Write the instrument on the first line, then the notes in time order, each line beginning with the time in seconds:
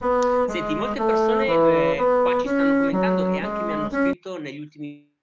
bassoon
0.01 B3
0.47 G#3
0.97 A3
1.46 E3
1.97 B3
2.44 C#4
2.92 F#3
3.41 G#3
3.91 C#4